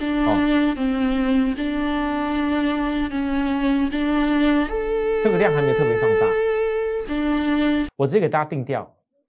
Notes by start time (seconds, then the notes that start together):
0.00 D4
0.76 C4
1.57 D4
3.10 C#4
3.91 D4
4.68 A4
7.08 D4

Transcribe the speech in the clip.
哦。这个量还没有特别放大，我直接给大家定调：